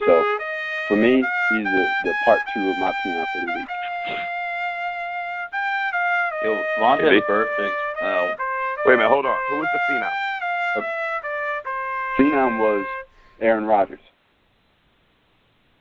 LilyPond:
\new Staff \with { instrumentName = "trumpet" } { \time 4/4 \tempo 4 = 147 gis'4 dis''2 f''4 | g''4 gis''4 g''2~ | g''8 f''16 g''16 f''2.~ | f''4. g''4 f''4 dis''8~ |
dis''4. d''2 dis''8~ | dis''8 c''4 d''4 c''4 f''8~ | f''8 g''4 f''4 e''4 d''8~ | d''8 c''2.~ c''8 | }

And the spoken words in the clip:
So for me, he's the, the part two of my peon for the week. Yo, Vontaze Maybe. Burfict. Oh, Wait a minute, hold on. Who was the Phenom? Uh, phenom was Aaron Rodgers